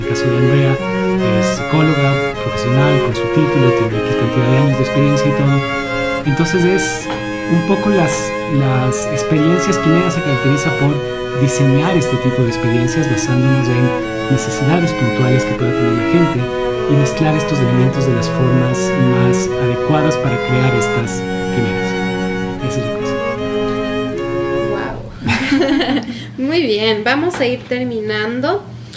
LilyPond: <<
  \new Staff \with { instrumentName = "violin" } { \time 4/4 \tempo 4 = 77 cis''4. dis''8 f''4 dis''4 | cis''4 dis''2 f''4 | g''4 gis''2 dis''4 | e''4 fis''4 dis''2 |
gis''2 fis''2 | e''4 dis''2 cis''4~ | cis''4 dis''4 f''4 fis''4~ | fis''4 dis''8 cis''8 dis''4 cis''4 | }
  \new Staff \with { instrumentName = "violin" } { \time 4/4 gis'4 ais'8 c''8 cis''4 c''4 | ais'4 gis'8 ais'8 c''4 cis''8 c''8 | ais'4 c''2. | cis''2 b'2~ |
b'4 cis''2 c''4 | gis'8 ais'8 b'2. | ais'4 b'2 ais'4~ | ais'4 gis'2. | }
  \new Staff \with { instrumentName = "viola" } { \time 4/4 f'4 fis'4 gis'4. fis'8 | f'4 dis'4 gis'2 | dis'2. gis'4~ | gis'4 fis'2. |
e'2~ e'8 dis'16 cis'16 dis'4 | e'4 fis'4 gis'2 | fis'2 gis'4 cis'4~ | cis'4. c'16 ais16 c'4 f'4 | }
  \new Staff \with { instrumentName = "cello" } { \time 4/4 cis'4 fis4 cis4 gis4 | ais4 c'4 gis4 cis'4 | dis'4 gis2. | cis'4 ais4 b2 |
e'8 dis'8 cis'8 b8 a4 gis4 | cis'4 b8 a8 gis8 fis8 e4 | fis4 b4 gis4 fis4~ | fis4 gis2 cis4 | }
>>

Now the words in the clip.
el caso de Andrea, es psicóloga profesional con su título, tiene X cantidad de años de experiencia y todo. Entonces es un poco las, las experiencias, Quimera se caracteriza por diseñar este tipo de experiencias basándonos en necesidades puntuales que pueda tener la gente y mezclar estos elementos de las formas más adecuadas para crear estas quimeras. Esa es la cosa. Wow. Muy bien, vamos a ir terminando.